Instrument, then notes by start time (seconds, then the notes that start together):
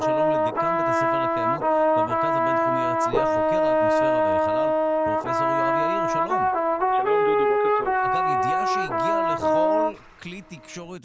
trombone
0.00 D#4
0.56 E4
1.61 D#4
2.09 E4
3.15 D#4
5.25 E4
6.29 F#4
6.54 E4
6.80 F#4
7.05 G#4
7.85 F#4
8.90 E4
9.41 D#4